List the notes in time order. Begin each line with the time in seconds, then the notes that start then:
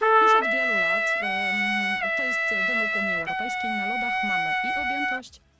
0.01 A4
0.41 E5
1.22 F#5
2.01 E5
3.26 F#5